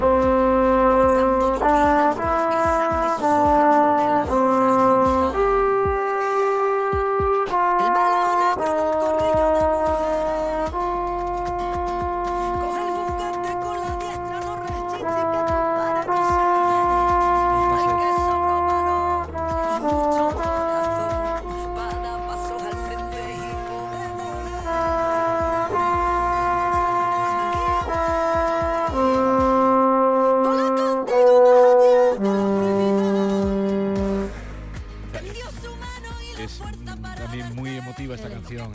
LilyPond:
\new Staff \with { instrumentName = "trombone" } { \time 4/4 \tempo 4 = 56 c'4. d'8 e'4 d'4 | c'4 g'2 f'4 | dis'2 f'2~ | f'2 e'4 f'4~ |
f'2 e'8 d'8 e'4 | f'2. e'4 | f'2 e'4 c'4~ | c'4 b4 g2 | }